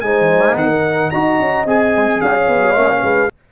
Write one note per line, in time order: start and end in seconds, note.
0.00 0.54 G#3
0.00 1.13 D#4
0.00 0.56 C5
0.00 0.55 G#5
0.54 1.09 D#3
0.54 1.11 A#4
0.54 1.10 F#5
1.10 1.39 D#4
1.10 1.66 F#4
1.10 2.21 D#5
1.10 1.65 A#5
1.39 1.65 C#4
1.65 2.20 C4
1.65 2.76 G#4
1.65 2.20 G#5
2.20 2.47 C#4
2.20 3.02 C#5
2.20 3.30 F5
2.47 2.75 B3
2.75 3.02 A#3
2.75 3.30 C#4
3.02 3.30 G#3
3.02 3.30 B4